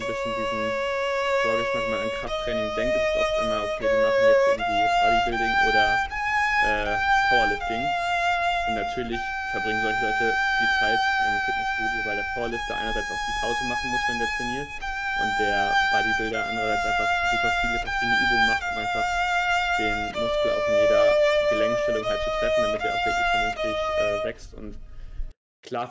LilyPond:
\new Staff \with { instrumentName = "violin" } { \time 4/4 \tempo 4 = 79 cis''2. dis''4~ | dis''4 cis''4 f''4 g''4 | gis''4 g''4 f''2 | g''1~ |
g''8 gis''2. g''8~ | g''4. f''2 g''8~ | g''8 f''2 d''4.~ | d''4 dis''4 f''4 dis''4 | }